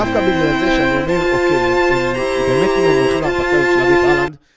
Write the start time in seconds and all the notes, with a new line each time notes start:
0.00 C4 E4 C5 G5
1.07 F4 A5
2.14 E4 G4 A#5
3.22 F4 A5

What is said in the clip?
דווקא בגלל זה שאני אומר, אוקיי, הם, הם, באמת אם הם הולכים להרפתקה הזאת של להביא את אהלנד,